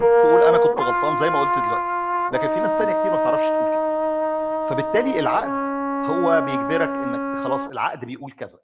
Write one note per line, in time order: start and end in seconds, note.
0.00 0.76 A#3
0.78 2.32 F4
2.33 5.40 D#4
5.41 7.70 C#4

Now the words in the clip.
تقول أنا كنت غلطان زي ما قلت دلوقتي. لكن في ناس تانية كتير ما بتعرفش تقول كده. فبالتالي العقد هو بيجبرك إنك خلاص العقد بيقول كذا.